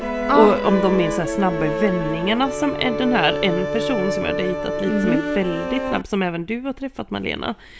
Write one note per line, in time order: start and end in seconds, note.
0.00 1.21 G#3
0.00 0.60 B3
0.00 1.20 B4
0.00 0.60 E5
0.63 2.42 E4
0.63 1.23 D5
1.21 2.41 A3
1.21 6.01 A4
1.21 2.42 C#5
2.42 4.82 D3
2.42 6.01 F#4
2.42 6.01 D5
4.82 5.41 D4
5.41 6.00 C4